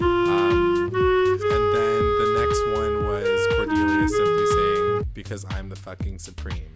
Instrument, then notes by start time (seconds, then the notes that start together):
clarinet
0.00 F4
0.90 F#4
1.38 G#4
3.21 A#4
3.66 D#4
4.10 G#4